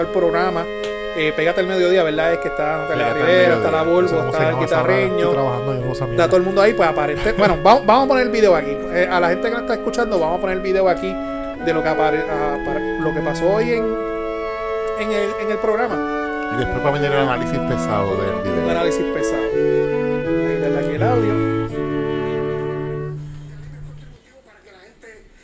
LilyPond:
<<
  \new Staff \with { instrumentName = "clarinet" } { \time 4/4 \tempo 4 = 83 dis''2. f''4~ | f''2 dis''2 | cis''2. dis''4~ | dis''2. e''4 |
fis''4 gis''2 e''4~ | e''2 fis''2 | e''4 d''4 cis''4 b'4~ | b'4 a'4 fis'2 | }
  \new Staff \with { instrumentName = "viola" } { \time 4/4 c''2. cis''4~ | cis''2. c''4 | gis'1~ | gis'1 |
b'4. a'8 b'4 cis''4~ | cis''2 d''8 cis''8 b'8 a'8 | b'8 cis''4 b'4 a'4. | gis'4 e'4 d'2 | }
  \new Staff \with { instrumentName = "viola" } { \time 4/4 gis'1~ | gis'4 ais'2 gis'4 | f'2. c'4~ | c'2. cis'4 |
dis'4 e'2. | a'2. d'8 cis'8 | b4 a8 b8 cis'8 e'8 fis'8 b8 | e'8 d'8 cis'4 a2 | }
  \new Staff \with { instrumentName = "tuba" } { \time 4/4 gis2. cis'4~ | cis'8 c'8 ais8 gis8 fis4 gis4 | cis2. gis4~ | gis2. cis'4 |
b8 a8 gis8 fis8 e4 a4~ | a2 d'4 fis4 | e4 fis8 gis8 a4 d4 | e4 a,4 d2 | }
>>